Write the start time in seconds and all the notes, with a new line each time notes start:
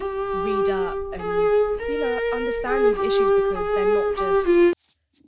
0.00 G4
1.19 G#4
1.79 A#4
2.65 G#4
2.96 G4
3.55 G#4
4.16 G4
4.45 F4